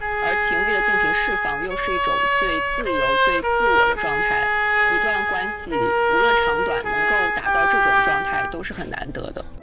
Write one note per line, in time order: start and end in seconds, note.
0.00 1.69 G#4
1.69 2.83 C#5
2.84 3.42 C5
3.42 3.95 A#4
3.95 5.67 G#4
5.70 6.83 A#4
6.83 7.41 G#4
7.44 8.58 G4